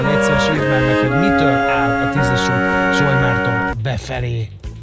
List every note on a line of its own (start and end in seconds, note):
0.00 0.54 G3
0.00 0.53 A#3
0.00 0.55 A#4
0.00 0.57 C#5
0.54 1.07 G#3
0.54 1.06 D#4
0.54 2.15 G#4
0.54 1.09 C5
1.06 3.72 C#4
1.06 1.60 C#4
1.06 2.14 F5
1.60 2.13 C#3
2.14 3.73 F#3
2.14 3.73 A#4
2.14 3.73 F#5